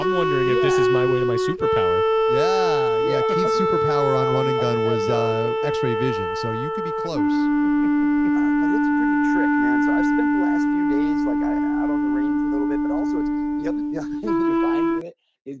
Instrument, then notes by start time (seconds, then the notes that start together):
clarinet
0.00 F#4
1.58 A4
7.11 D4
14.23 E4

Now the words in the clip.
I'm wondering if this is my way to my superpower. Yeah, yeah. Yeah, Keith's other than that, superpower on run and gun was uh, X-ray vision, so you could be close. uh, but it's pretty trick, man. So I've spent the last few days like I, out on the range with a little bit, but also it's the other the other thing you find with it is